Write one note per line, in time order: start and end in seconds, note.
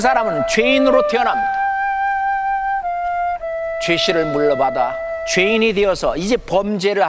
0.00 0.57 E5
0.59 1.12 D5
1.12 2.81 G5
2.81 3.38 F5
3.39 5.66 E5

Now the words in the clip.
사람은 죄인으로 태어납니다. 죄씨를 물러받아 죄인이 되어서 이제 범죄를